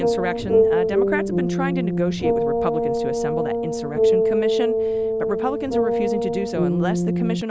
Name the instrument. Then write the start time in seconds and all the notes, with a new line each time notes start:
tuba
0.00 A#3
0.49 A3
0.91 G3
1.30 F3
2.23 A#3
3.94 A3
5.70 A#3
6.55 F3